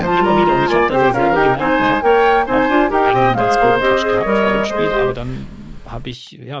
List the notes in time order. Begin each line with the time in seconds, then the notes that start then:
0.00 F3 F4 C5 A5
0.23 G3 A#4 A#5
0.47 G#3 C5
0.67 A#3 D5 G#5
0.88 C4 G4 C5 G5
1.13 C#4 F4 A#4 F5
1.32 D#4 G4 G5
1.57 C4 D#4 C5 G#5
1.79 G#3
2.01 A#3 A#4 C#5 G5
2.45 C4 D#4 C5 G#5
2.68 D4 F4
2.88 D#4 G4 A#4 G5
3.13 C4 D#5
3.34 G#3 G#4 C5 F5
3.60 A#3
3.79 C4 G4 D#5
4.01 G#4
4.21 G3 A#4 C#5
4.68 G#3 G#4 C5
4.91 G4